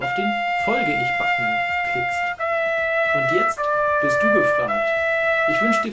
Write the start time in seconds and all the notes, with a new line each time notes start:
0.01 F5
2.39 E5
3.57 D5
4.67 E5